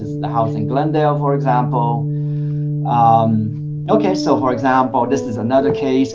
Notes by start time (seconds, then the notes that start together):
0.00 D3
3.88 D4
4.45 C#4
5.00 B3
5.59 A3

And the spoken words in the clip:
is the house in Glendale, for example. Um, okay, so for example, this is another case.